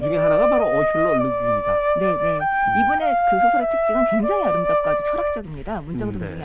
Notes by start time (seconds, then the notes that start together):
0.00 D5
0.59 D#5
1.18 D5
2.39 G5
3.00 F5
3.61 E5
4.21 D5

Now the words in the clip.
중에 하나가 바로 어슐러 르귄이다. 네, 네. 음. 이분의 그 소설의 특징은 굉장히 아름답고 아주 철학적입니다. 문장 등등이 음, 네.